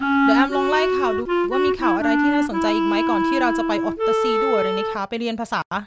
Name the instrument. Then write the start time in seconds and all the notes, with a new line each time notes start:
clarinet
0.00 C#4
0.49 F#4
1.26 F4
1.49 F#4
1.79 E4
1.99 D4
2.50 E4
3.97 A4